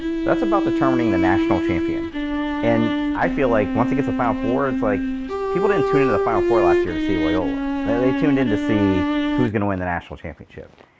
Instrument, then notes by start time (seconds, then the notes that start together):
viola
0.00 E4
2.13 D4
3.20 C4
5.29 G4
6.33 F4
6.89 D#4
7.41 C#4
8.45 D4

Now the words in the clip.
that's about determining the national champion. And I feel like once it gets to the Final Four, it's like people didn't tune into the Final Four last year to see Loyola. They, they tuned in to see who's going to win the national championship.